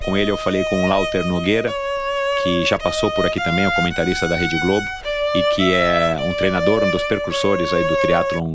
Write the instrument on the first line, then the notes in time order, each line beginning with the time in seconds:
violin
0.01 D#5
1.67 C#5
2.80 D#5
3.37 F5
3.90 F#5
5.04 D5
5.58 E5
6.17 D5
7.30 C#5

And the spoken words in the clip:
com ele, eu falei com o Lauter Nogueira, que já passou por aqui também, é o comentarista da Rede Globo, e que é um treinador, um dos percursores aí do triatlon